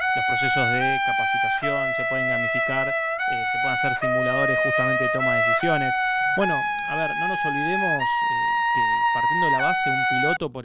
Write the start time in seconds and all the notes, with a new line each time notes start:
0.00 F#5
0.80 G5
1.61 E5
3.19 F#5
4.01 D#5
5.19 E5
5.60 F#5
6.40 G#5
7.99 A#5
9.59 F#5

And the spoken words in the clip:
los procesos de capacitación, se pueden gamificar, eh, se pueden hacer simuladores justamente de toma de decisiones. Bueno, a ver, no nos olvidemos eh, que partiendo de la base, un piloto, por